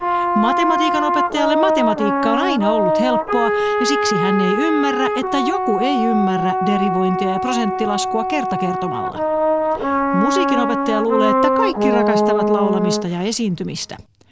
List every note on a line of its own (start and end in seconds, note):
0.00 1.30 F4
1.34 1.97 D#4
1.97 2.59 C#4
2.59 3.24 D#4
3.28 5.22 G#4
5.22 9.13 F#4
9.14 9.79 D#4
9.80 11.07 C#4
11.07 11.72 C4
11.76 13.06 G#3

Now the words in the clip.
Matematiikan opettajalle matematiikka on aina ollut helppoa ja siksi hän ei ymmärrä, että joku ei ymmärrä derivointia ja prosenttilaskua kertakertomalla– Musiikin opettaja luulee, että kaikki rakastavat laulamista ja esiintymistä.